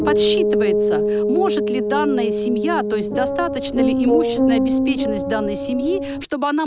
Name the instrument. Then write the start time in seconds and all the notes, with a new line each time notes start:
tuba
0.00 G#3
3.11 C#4
3.75 C4
4.07 A#3
4.36 C4
4.97 C#4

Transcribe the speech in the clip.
Подсчитывается, может ли данная семья, то есть достаточно ли имущественная обеспеченность данной семьи, чтобы она